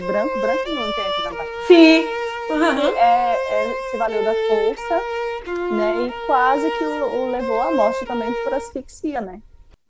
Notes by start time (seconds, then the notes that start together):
0.00 C5
0.65 D5
1.31 A#4
2.79 C5
4.07 A4
4.76 A#4
5.46 F4
6.08 A#4
7.39 C5
8.05 A#4